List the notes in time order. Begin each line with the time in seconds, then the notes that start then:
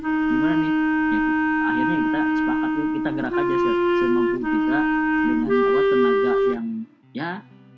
0.00 D#4
3.29 F4
4.39 D#4
5.46 G4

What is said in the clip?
gimana nih ya akhirnya kita sepakat yuk kita gerak aja se- semampu kita dengan apa tenaga yang ya